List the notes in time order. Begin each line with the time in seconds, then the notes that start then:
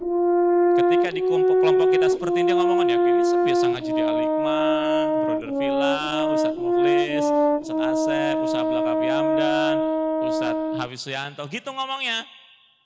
0.00 F4
1.10 F#4
2.19 F4
3.78 D#4
5.44 C#4
6.00 D#4
6.56 F4
7.07 D4
7.60 D#4